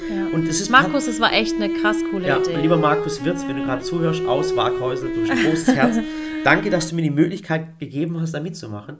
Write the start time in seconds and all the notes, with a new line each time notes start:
0.00 E4
0.63 D#4
1.29 E4
2.20 F#4
2.54 G#4
3.17 C#4
3.80 F#4
5.01 E4
5.65 D#4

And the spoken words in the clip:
Ja. Und es ist Markus, es war echt eine krass coole ja, Idee. Lieber Markus Wirz, wenn du gerade zuhörst, aus Waghäusel, du hast ein großes Herz. Danke, dass du mir die Möglichkeit gegeben hast, da mitzumachen.